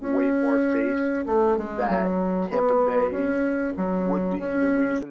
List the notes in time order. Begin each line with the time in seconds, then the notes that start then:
0.00 C#4
1.26 A3
1.57 G#3
1.88 F#3
2.49 B3
3.11 C#4
3.77 F#3
4.38 C#4